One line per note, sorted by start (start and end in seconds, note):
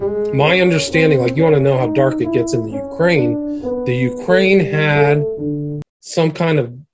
0.00 0.43 G#3
0.44 0.89 C#4
0.93 1.37 C4
1.38 1.78 C#4
1.78 2.23 D#4
2.24 2.69 E4
2.71 3.15 C#4
3.15 3.60 D4
3.62 4.26 B3
4.26 4.46 A3
4.46 4.91 G3
4.93 5.37 A3
5.37 5.82 D3